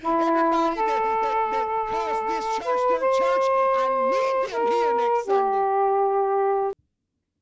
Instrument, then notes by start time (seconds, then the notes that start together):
saxophone
0.02 E4
0.75 A4
2.64 B4
2.99 C5
4.51 A#4
5.24 G4